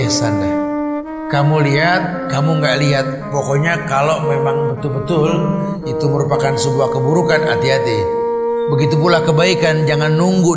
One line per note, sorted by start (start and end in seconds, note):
0.00 1.03 D4
1.03 2.09 D#4
2.11 3.16 C4
3.20 4.20 G#3
4.20 4.73 A#3
4.76 5.24 G#3
5.24 5.77 G3
5.80 6.29 D#3
6.29 10.50 A#3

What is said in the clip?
ihsan dah. Kamu lihat, kamu nggak lihat. Pokoknya kalau memang betul-betul itu merupakan sebuah keburukan, hati-hati. Begitu pula kebaikan, jangan nunggu